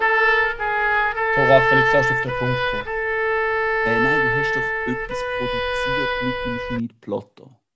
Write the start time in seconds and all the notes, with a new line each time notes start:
0.00 A4
0.58 G#4
1.15 A4
2.27 B4
2.85 A4
5.09 B4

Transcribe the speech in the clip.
So, Raphael, jetzt erst auf den Punkt kommen. Äh, nein, du hast doch etwas produziert mit dem Schneidplotter.